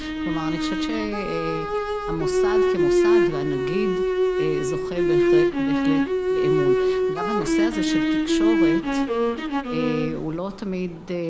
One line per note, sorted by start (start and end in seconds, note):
0.00 1.10 D#4
1.11 2.20 G#4
2.20 2.75 F#4
2.75 3.29 F4
3.29 4.94 F#4
4.96 5.51 F4
5.52 6.06 C#4
6.06 7.16 F#4
7.16 7.43 G#4
7.46 7.71 E4
7.71 8.26 D#4
8.27 8.82 E4
8.83 9.07 C#4
9.07 9.35 A#3
9.38 9.50 D#4
9.50 9.63 C#4
9.63 10.18 B3